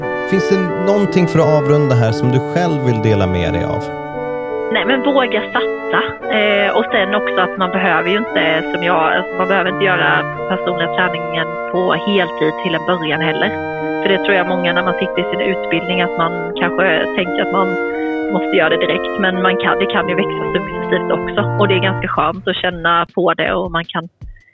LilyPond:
<<
  \new Staff \with { instrumentName = "trumpet" } { \time 4/4 \tempo 4 = 87 d''4 e''2 fis''4~ | fis''2. e''4~ | e''4 fis''4 d''4 e''4 | fis''4 e''4 d''4 f''4~ |
f''4 ais''2 g''4~ | g''2 f''2 | dis''4 f''4 fis''8 f''8 dis''4 | d''4 c''2 ais'4 | }
  \new Staff \with { instrumentName = "horn" } { \time 4/4 fis'4 b'8 g'8 a'2~ | a'2 b'2 | a'4 cis''4 b'4 a'4~ | a'2. d''4~ |
d''2. ais'4~ | ais'4 c''2 ais'8 gis'8~ | gis'4 f'4 dis'4 f'4~ | f'4 g'4 f'2 | }
  \new Staff \with { instrumentName = "trombone" } { \time 4/4 d'2 cis'4 d'4~ | d'1 | cis'4 fis'4. g'8 fis'8 e'8~ | e'8 d'4 cis'8 f'2~ |
f'2. dis'4~ | dis'2. d'4 | dis'4 ais2 c'4 | ais4. a16 g16 a4 d'4 | }
  \new Staff \with { instrumentName = "tuba" } { \time 4/4 b8 a8 g8 e8 a4 d4~ | d4 d'8 cis'8 b8 a8 g4 | a4 ais4 b4 cis'4 | d'4 a4 d4 ais4~ |
ais2. dis4 | dis'8 d'8 c'8 ais8 gis4 ais4 | c'4 d'4 dis'4 a4 | ais4 dis4 f4 ais,4 | }
>>